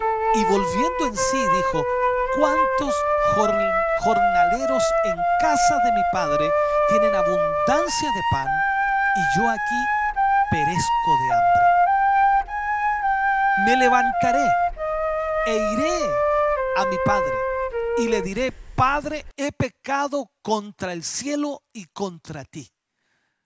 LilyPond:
\new Staff \with { instrumentName = "flute" } { \time 4/4 \tempo 4 = 105 a'4 b'4 c''4 b'4 | c''4 d''4 e''4 f''4 | e''4 f''4.~ f''16 d''4~ d''16~ | d''4.~ d''16 ais''4 g''4~ g''16~ |
g''8. gis''4 g''8 gis''8 ais''4 f''16~ | f''8. g''4 gis''4 g''4~ g''16~ | g''8. f''4 dis''2~ dis''16 | d''4 c''2 ais'4 | }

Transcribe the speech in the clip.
y volviendo en sí, dijo, ¿cuántos jornaleros en casa de mi padre tienen abundancia de pan y yo aquí perezco de hambre? Me levantaré e iré a mi padre y le diré, Padre, he pecado contra el cielo y contra ti.